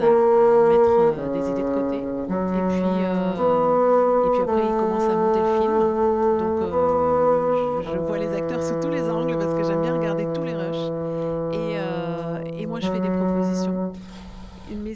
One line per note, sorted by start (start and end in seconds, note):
0.00 1.11 A#3
1.16 2.27 C#3
2.28 3.35 F#3
3.35 4.45 B3
4.45 6.67 A3
6.70 7.81 B3
7.84 12.81 E3
12.81 13.92 F#3